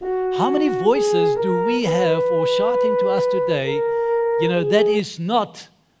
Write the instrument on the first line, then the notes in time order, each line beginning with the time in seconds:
horn
0.01 F#4
0.91 G#4
1.36 A#4
1.84 B4
3.63 A#4
4.55 G#4